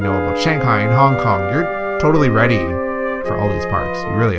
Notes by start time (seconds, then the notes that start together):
0.00 D4 G#4 B4 F5
0.55 C4 C5
1.06 B3 G4 D5
1.63 G3
2.14 C4 C5 D#5
2.69 D5
3.23 F3 G#4 D#5
3.75 F4 B4
4.03 A4